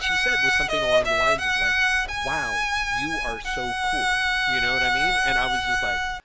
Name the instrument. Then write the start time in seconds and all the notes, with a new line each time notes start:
violin
0.00 F#5
0.68 D#5
1.05 E5
1.38 F#5
2.08 G#5
3.44 F#5